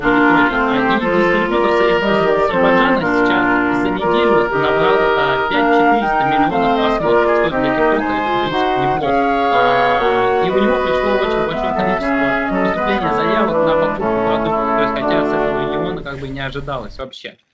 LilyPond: <<
  \new Staff \with { instrumentName = "flute" } { \time 4/4 \tempo 4 = 120 ais'4 c''2 d''4 | dis''8 d''8 c''4 ais'2 | d''4 dis''2 f''4 | g''4 f''8 dis''8 d''4 dis''4 |
gis''4 fis''4 f''2 | fis''4 dis''2 e''4~ | e''4 dis''4 cis''4 b'4 | a'2 fis'2 | }
  \new Staff \with { instrumentName = "oboe" } { \time 4/4 f'4. g'8 a'4 ais'4~ | ais'4 a'4 f'2 | ais'1~ | ais'4 c''4 ais'8 gis'8 g'4 |
c''2 cis''2~ | cis''4 b'2~ b'8 a'8 | gis'4 a'8 b'8 e'4 d'4 | cis'4 e'4 d'2 | }
  \new Staff \with { instrumentName = "clarinet" } { \time 4/4 d'4 c'4 f'2 | g'4 c'4 d'2 | f'4 g'2 d'4 | dis'8 d'8 c'4 f'4 dis'4~ |
dis'8 f'8 fis'4 gis'2 | fis'2. b4 | cis'4. b4 a4 gis8 | a1 | }
  \new Staff \with { instrumentName = "bassoon" } { \time 4/4 ais4 a4 f4 ais4 | g8 dis8 f4 ais,2 | ais4 dis2 ais4 | dis'4 a4 ais4 c'8 ais8 |
gis4 dis'4 cis'4 b4 | ais4 b4. a8 gis8 fis8 | cis4 fis8 gis8 a4 e4 | a,4 cis4 d2 | }
>>